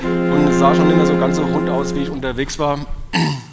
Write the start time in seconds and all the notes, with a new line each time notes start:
0.00 F3 G#3 C4 F4